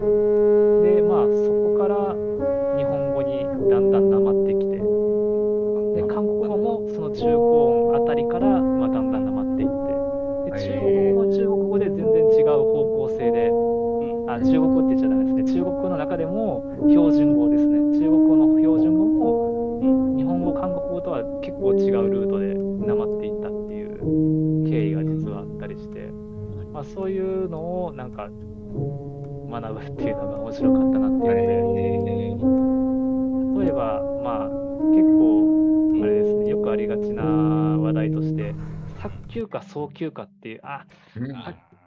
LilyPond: \new Staff \with { instrumentName = "tuba" } { \time 4/4 \tempo 4 = 50 gis2 cis'4 g4 | gis2 ais4 c'4 | cis'4 g4 a4 ais4 | c'4 cis'4 d'4 dis'4 |
ais8 c'8 cis'4 g4 gis4 | dis4 gis2. | cis4 cis'8 c'8 ais4 c'4 | cis'4 dis'4 gis4 dis4 | }